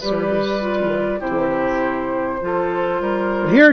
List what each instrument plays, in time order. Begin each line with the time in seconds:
0.00 bassoon G3, clarinet G4, oboe B4, flute D5
0.60 clarinet F4
1.19 bassoon C3, clarinet E4, oboe G4, flute C5
2.41 bassoon F3, clarinet F4, oboe A4
3.00 bassoon G3, oboe A#4